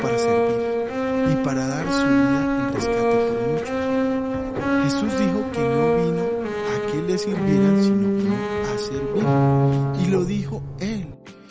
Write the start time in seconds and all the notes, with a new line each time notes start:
0.00 A#3
0.89 C4
1.83 C#4
2.78 A#3
3.63 C4
4.59 C#4
5.06 C4
5.52 A#3
6.44 G#3
7.37 G3
8.29 G#3
9.22 C#3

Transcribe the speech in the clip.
para servir, y para dar su vida en rescate por muchos. Jesús dijo que no vino a que le sirvieran, sino vino a servir. Y lo dijo Él,